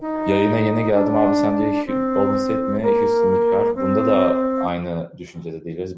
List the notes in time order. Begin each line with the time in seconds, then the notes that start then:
0.00 D#4
0.93 D4
1.86 C4
2.82 A#3
3.74 C4